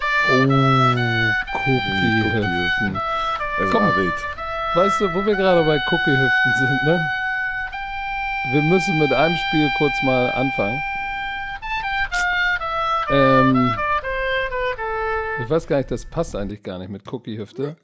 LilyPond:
\new Staff \with { instrumentName = "oboe" } { \time 4/4 \tempo 4 = 124 d''4 e''4 fis''4 g''4~ | g''4 fis''4 e''4 d''4~ | d''4 e''2 fis''4~ | fis''1 |
g''1~ | g''1 | a''8 g''8 f''4 e''4 d''4 | e''8 d''8 c''4 b'8 a'4. | }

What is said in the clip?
Oh, Cookie-Hüften. Cookie-Hüften. Es Komm. war wild. Weißt du, wo wir gerade bei Cookie-Hüften sind, ne? Wir müssen mit einem Spiel kurz mal anfangen. Ähm, ich weiß gar nicht, das passt eigentlich gar nicht mit Cookie-Hüfte.